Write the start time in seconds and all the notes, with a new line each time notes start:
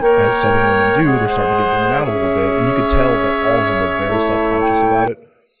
0.00 A#3 A#4 C#5 G5
1.01 G#3 G#4 F#5
1.28 C5
2.03 C#4 C#5 E5
4.08 A3 E4
4.60 G5